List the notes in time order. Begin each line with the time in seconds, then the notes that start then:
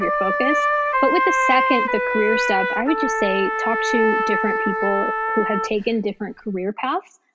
0.00 D5
0.93 C5
1.87 B4
2.86 A4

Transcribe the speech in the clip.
your focus. But with the second, the career stuff, I would just say talk to different people who have taken different career paths,